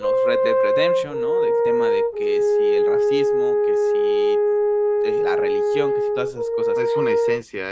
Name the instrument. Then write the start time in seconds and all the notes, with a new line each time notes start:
horn
0.00 C5
1.10 A#4
2.12 G#4
6.35 A#4